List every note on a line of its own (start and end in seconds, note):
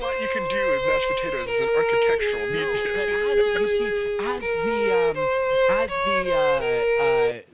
0.00 1.46 C5
1.46 2.19 A#4
2.19 4.38 G#4
4.40 5.14 A#4
5.14 5.87 C5
5.88 6.24 C#5
6.24 6.60 C5
6.60 7.31 A#4